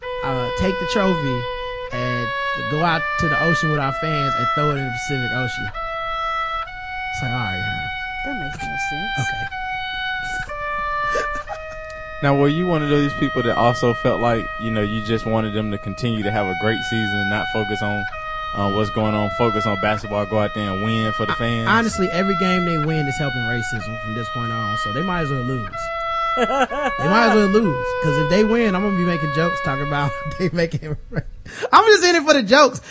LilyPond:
\new Staff \with { instrumentName = "oboe" } { \time 4/4 \tempo 4 = 63 b'2 cis''4 d''4 | e''4 fis''4 e''4 fis''4~ | fis''4 g''4 fis''4 d''4 | dis''1~ |
dis''4 fis''2 dis''4 | e''4 dis''2 e''4 | fis''4 dis''2 e''4 | cis''4 b'4 cis''2 | }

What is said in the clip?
uh, take the trophy and go out to the ocean with our fans and throw it in the Pacific Ocean. It's like, all right, huh? That makes no sense. Okay. Now, were you one of those people that also felt like you know you just wanted them to continue to have a great season and not focus on uh, what's going on, focus on basketball, go out there and win for the fans? Honestly, every game they win is helping racism from this point on, so they might as well lose. they might as well lose because if they win, I'm gonna be making jokes talking about they making. I'm just in it for the jokes.